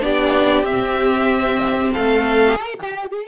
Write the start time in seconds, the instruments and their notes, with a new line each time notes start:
0.00 cello B3, viola D4, violin G4 D5
0.63 cello C4, viola C4, violin E5
1.93 cello A3, violin A4 F5